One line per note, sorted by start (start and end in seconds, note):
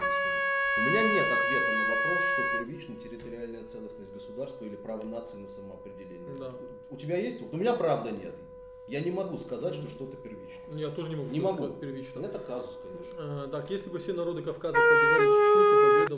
0.00 2.65 C#5
2.65 14.74 B4
14.74 15.18 A#4
15.18 16.07 G#4